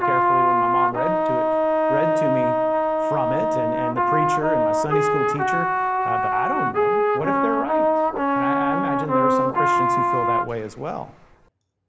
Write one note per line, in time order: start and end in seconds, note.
0.00 0.93 F4
0.95 3.96 D#4
3.96 4.41 F4
4.41 4.88 D#4
4.90 5.36 G#4
5.38 6.74 F#4
6.74 7.20 G#4
7.23 7.67 C#4
7.67 8.13 D#4
8.16 9.07 C#4
9.07 9.53 C4
9.55 10.48 F4